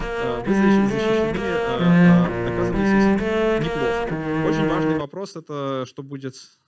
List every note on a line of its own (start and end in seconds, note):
0.00 0.44 A#3
0.46 0.89 G3
0.89 1.35 A3
1.36 1.78 A#3
1.78 2.24 F3
2.27 2.73 A#2
2.73 3.18 G3
3.19 3.61 A3
3.61 4.07 A#3
4.10 5.00 D#3